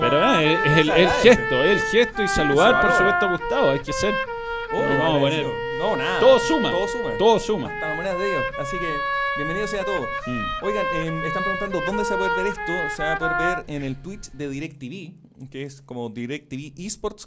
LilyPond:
\new Staff \with { instrumentName = "oboe" } { \time 4/4 \tempo 4 = 141 e'4 a'4 b'4 a'4~ | a'4 g'4 f'2 | ais'4 c''4 ais'4 a'4 | ais'1~ |
ais'2 gis'4 c''4 | cis''2. c''8 cis''8 | dis''4 c''4 cis''4. c''8 | ais'4. gis'4 g'8 f'4 | }